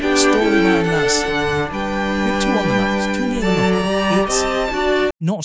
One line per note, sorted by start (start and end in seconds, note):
0.00 0.43 B3
0.00 0.39 D4
0.00 0.39 G4
0.00 0.83 G5
0.39 0.84 C#4
0.39 0.82 E4
0.39 1.68 A4
0.83 1.27 D4
0.83 3.41 D4
0.83 1.69 F#5
1.27 1.70 D3
1.70 3.41 G3
1.70 3.42 B4
1.70 3.40 G5
3.40 3.84 F#3
3.40 3.83 A4
3.40 4.26 D5
3.40 3.72 A5
3.72 4.25 A#5
3.83 4.27 G3
3.83 4.69 G4
4.26 4.70 C4
4.26 4.68 D#5
4.26 5.11 A5
4.71 5.11 D4
4.71 5.11 F#4
4.71 5.11 D5